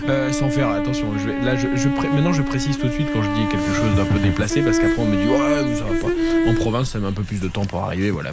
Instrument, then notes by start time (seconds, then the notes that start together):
viola
0.00 D4
1.11 C#4
2.78 D4
4.50 E4
4.98 D4
5.88 E4
6.05 F4
6.15 E4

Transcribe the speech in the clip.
Euh, sans faire attention, je vais, là, je, je pré- maintenant je précise tout de suite quand je dis quelque chose d'un peu déplacé parce qu'après on me dit ouais ça va pas. En province ça met un peu plus de temps pour arriver, voilà.